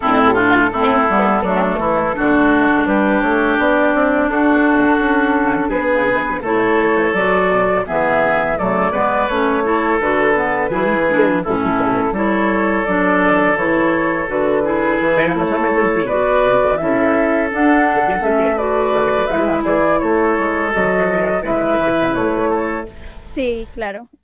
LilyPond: <<
  \new Staff \with { instrumentName = "flute" } { \time 4/4 \tempo 4 = 84 a'1 | b'8 cis''8 d''4 a'2 | b'4 cis''4 d''4 e''4 | d''4 cis''4 b'2 |
a'4 cis''4 d''4 cis''4 | b'4. cis''4 d''4 e''8~ | e''8 fis''4 e''8 d''4 e''8 d''8 | cis''4 dis''4 e''4 cis''4 | }
  \new Staff \with { instrumentName = "oboe" } { \time 4/4 e'8 f'8 e'4 d'8 e'8 fis'4 | g'2 fis'2 | gis'4 a'2 gis'4 | a'8 b'4 a'4. gis'4 |
e'4 a'2.~ | a'8 gis'4 a'4 b'4 a'8~ | a'2 b'4. gis'8 | a'2 b'4. a'8 | }
  \new Staff \with { instrumentName = "clarinet" } { \time 4/4 c'8 d'8 c'8 b8 a4 d'4~ | d'1~ | d'4 e'4 fis'4 b4 | a8 b8 cis'8 e'8 fis'8 b8 e'8 d'8 |
cis'4 e'4 d'4 e'4 | fis'8 e'2 fis'4 e'8~ | e'8 d'4 cis'8 fis'4 e'4~ | e'4 fis'4 e'2 | }
  \new Staff \with { instrumentName = "bassoon" } { \time 4/4 a,4 a8 g8 fis8 e8 d4 | g8 a8 b8 c'8 d'4 cis'4 | b4 a4 fis4 e4 | fis8 gis8 a4 d4 e4 |
a,4 g4 fis4 e4 | d4 e8 a4 b4 cis'8~ | cis'8 d'4 a4. gis8 e8 | a8 gis8 fis4 gis8 e8 a4 | }
>>